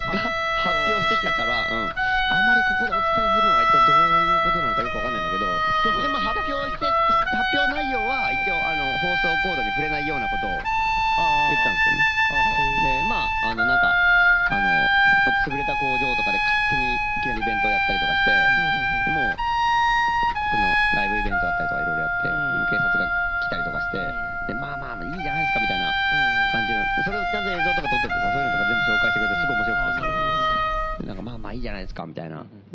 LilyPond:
\new Staff \with { instrumentName = "oboe" } { \time 4/4 \tempo 4 = 62 e''2 fis''4 e''4~ | e''4 dis''2 e''8 fis''8 | g''2. a''4~ | a''2 f''4 g''4 |
gis''2 g''2 | ais''4 gis''4 f''2~ | f''2 g''2 | f''8 g''16 gis''16 f''2 dis''4 | }